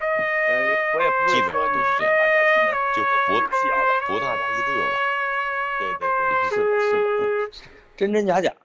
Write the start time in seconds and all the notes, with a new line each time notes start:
0.00 D#5
0.99 C5
1.52 C#5
1.99 D#5
2.72 C#5
3.51 C5
4.00 C#5
6.01 C5
6.51 G#4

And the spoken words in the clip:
呃，我也不会说都是这样发假新闻，就博我不会辟谣的。博大家一乐吧。对对对是的，是的，嗯，是真真假假。